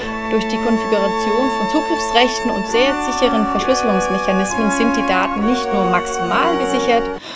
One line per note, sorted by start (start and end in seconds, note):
0.00 2.70 A3
0.00 2.71 E4
0.00 2.71 C#5
0.00 3.58 A5
2.71 3.15 D4
2.71 4.49 F#4
2.71 4.50 D5
3.15 3.60 C#4
3.62 4.50 B3
3.62 5.41 G#5
4.49 5.40 C#4
4.49 5.38 F4
4.49 6.28 C#5
5.40 6.30 A#3
5.40 6.29 F#4
5.40 7.18 F#5
6.28 7.18 F#3
6.28 7.18 C#4
6.28 7.18 A#4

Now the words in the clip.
Durch die Konfiguration von Zugriffsrechten und sehr sicheren Verschlüsselungsmechanismen sind die Daten nicht nur maximal gesichert,